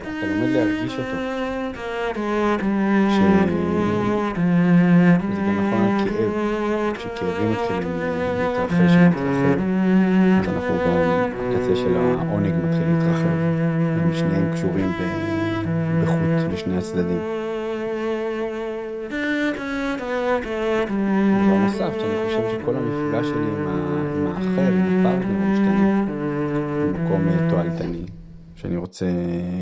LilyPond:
\new Staff \with { instrumentName = "cello" } { \time 4/4 \tempo 4 = 69 dis'4 c'4 ais8 gis8 g4 | gis4 f4 g4 gis4 | ais4 b4 f8 cis8 fis4 | b4 b,4 e2~ |
e4 e'4 e4 a4~ | a2 d'8 cis'8 b8 a8 | g4 a4 d2 | fis4 g4 d4 e4 | }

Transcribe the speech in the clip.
אתה לומד להרגיש אותו. כש... וזה גם נכון על כאב, כשכאבים מתחילים להתרחש ולהתרחב, אז אנחנו גם, הקצה של העונג מתחיל להתרחב. הם שניהם קשורים בחוט לשני הצדדים. דבר נוסף, שאני חושב שכל המפגש שלי עם, ה, עם האחר, עם הפרטנר, הוא משתנה. ממקום אה, תועלתני, שאני רוצה